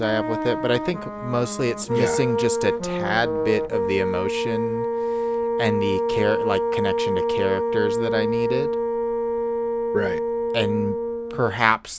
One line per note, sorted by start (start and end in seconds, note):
0.00 0.92 D#4
0.92 1.85 G#3
1.88 2.79 A#3
2.79 3.21 F3
3.21 3.67 D#3
3.69 11.54 A#3